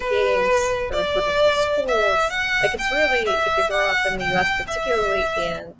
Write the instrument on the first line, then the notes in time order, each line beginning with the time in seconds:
violin
0.00 B4
0.92 D5
1.88 E5
2.29 F#5
2.78 G5
3.26 E5
3.70 F#5
4.19 G5
4.67 E5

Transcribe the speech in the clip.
games. There are recruiters in schools like it's really if you grow up in the us particularly in